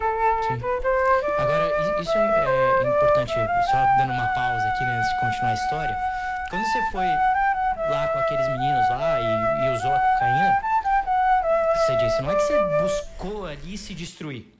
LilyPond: \new Staff \with { instrumentName = "flute" } { \time 4/4 \tempo 4 = 147 a'4. b'8 c''4 d''4~ | d''4 e''4 c''4 d''4 | e''8 f''8 g''4 fis''2~ | fis''1 |
a''4 fis''4 g''8 fis''8 e''4~ | e''4 fis''4 e''2 | fis''4 g''4 a''8 g''8 fis''4 | e''2 d''2 | }